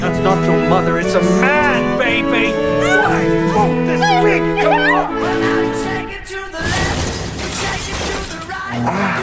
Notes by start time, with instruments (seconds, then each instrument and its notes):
0.00 cello E3, viola B3, violin G#4 E5
1.00 cello F#3, viola A3, violin F#4 D5
1.51 cello G#3, viola B3
2.02 cello A3, viola C#4, violin E4 C#5
2.55 viola D4, violin A4
3.04 cello E3, viola E4, violin B4
3.55 viola B3
4.06 viola E4, violin G#4
4.60 viola D4
5.07 cello A2, viola C#4, violin E4 A4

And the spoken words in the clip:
That's not your mother, it's a man, baby! Why won't this wig come off? Well, now you shake it to the left, you shake it to the right.